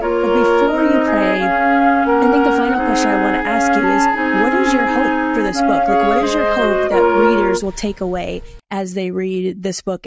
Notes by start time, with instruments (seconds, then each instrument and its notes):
0.00 bassoon A#3, clarinet F4, oboe A#4, flute C#5
0.67 bassoon C4, flute D#5
0.74 clarinet D#4
1.05 oboe G#4
1.37 bassoon C#4, clarinet C#4, flute F5
2.04 bassoon A#3, oboe A#4, flute F#5
2.75 bassoon C4, clarinet D#4, oboe G#4
3.43 bassoon C#4, clarinet C#4, flute F5
3.82 flute A5
4.13 bassoon C4, clarinet D#4, flute G#5
4.47 clarinet C#4
4.84 clarinet D#4
5.51 clarinet C#4, bassoon C#4, flute F5
5.86 clarinet G#4, oboe C#5
6.20 bassoon G#3, oboe C5, flute D#5
6.58 clarinet F#4
6.90 bassoon A#3, clarinet F4, oboe A#4, flute C#5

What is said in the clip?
But before you pray, I think the final question I want to ask you is what is your hope for this book? Like, what is your hope that readers will take away as they read this book